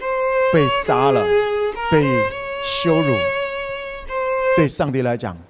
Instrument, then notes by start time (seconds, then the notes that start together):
violin
0.00 C5
0.55 C#5
0.86 G#4
1.75 A#4
2.02 C5
2.30 C#5
4.08 C5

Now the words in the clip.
被杀了、被羞辱，对上帝来讲